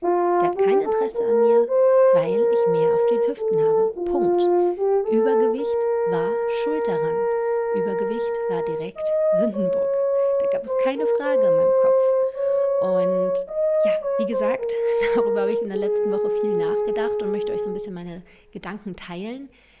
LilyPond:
\new Staff \with { instrumentName = "horn" } { \time 4/4 \tempo 4 = 107 f'4 g'8 a'8 ais'4 c''4 | ais'2 a'4 f'4~ | f'8 g'8 a'4 ais'2~ | ais'1 |
dis''4 cis''2 c''8 ais'8 | c''2 cis''2 | dis''4 cis''8 c''8 ais'2 | gis'1 | }